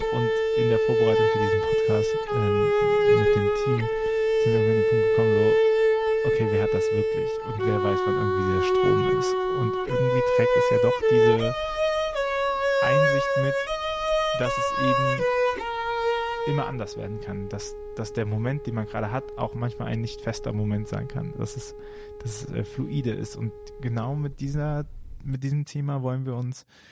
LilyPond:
\new Staff \with { instrumentName = "violin" } { \time 4/4 \tempo 4 = 79 a'2. gis'4~ | gis'4 a'2.~ | a'2 fis'2~ | fis'4 b'4. a'8 dis''4 |
cis''2 dis''4 cis''4 | b'8 ais'4. gis'2~ | gis'1~ | gis'1 | }